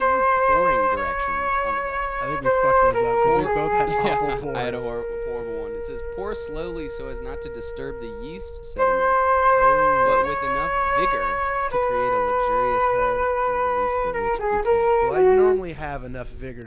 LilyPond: \new Staff \with { instrumentName = "flute" } { \time 4/4 \tempo 4 = 123 c''2 cis''2~ | cis''4 c''4 ais'4 gis'4~ | gis'4 ais'2.~ | ais'1~ |
ais'2 c''2~ | c''4 cis''2. | b'1~ | b'4 ais'8 gis'8 ais'4 fis'4 | }